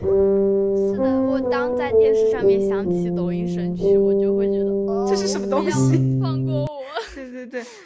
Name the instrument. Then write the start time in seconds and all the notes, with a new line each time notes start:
tuba
0.01 G3
0.97 C4
1.43 B3
1.90 A3
2.41 G3
2.84 F3
3.82 G3
5.72 C3